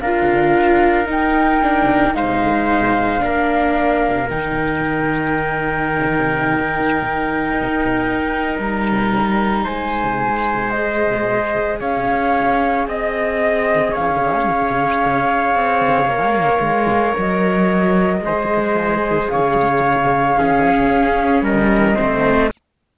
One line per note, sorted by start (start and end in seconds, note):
0.00 1.07 D4
0.00 1.05 F4
0.00 2.16 A#4
0.00 1.07 F5
1.05 1.59 D#4
1.05 2.14 D#4
1.05 2.15 G5
1.62 2.13 D4
2.13 3.21 G#3
2.13 3.19 D#4
2.13 3.23 C5
2.13 4.29 F5
3.19 4.30 A#3
3.19 4.26 D4
3.19 9.64 A#4
4.29 7.52 D#3
4.29 10.72 D#4
4.29 8.58 G5
7.52 8.58 D#4
8.58 9.66 G3
8.58 9.66 A#5
9.64 11.80 G#3
9.64 11.78 C5
9.64 10.70 G#5
10.70 16.08 G#4
10.70 11.77 D#5
11.79 12.87 C#4
11.79 12.87 C#5
11.79 12.87 F5
12.87 13.94 C4
12.87 13.91 D#5
12.87 13.94 D#5
13.91 15.55 C#4
13.91 18.19 C#5
13.91 17.16 F5
15.55 16.05 C4
16.05 16.58 A#3
16.05 18.23 A#4
16.59 17.13 G#3
17.18 18.20 F#3
17.18 19.28 D#5
18.20 19.27 G#3
18.20 20.37 G#4
18.20 19.32 C5
19.28 20.36 C#3
19.28 20.38 C#5
19.28 21.42 F5
20.36 21.41 C#4
20.36 21.96 C#4
20.36 21.44 G#4
21.41 21.95 G3
21.41 21.95 A#4
21.41 22.50 D#5
21.95 22.51 A3
21.95 22.50 C4
21.95 22.49 C5